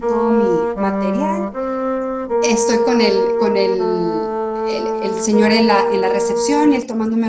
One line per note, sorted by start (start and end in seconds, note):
0.01 0.75 A#3
0.75 1.51 G3
1.53 2.28 C4
2.28 3.77 A#3
3.77 5.29 A3
5.31 6.83 A#3